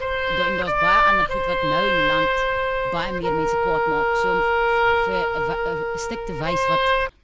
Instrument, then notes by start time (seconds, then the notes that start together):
oboe
0.00 C5
0.66 D5
1.28 C5
3.22 A#4
6.45 C5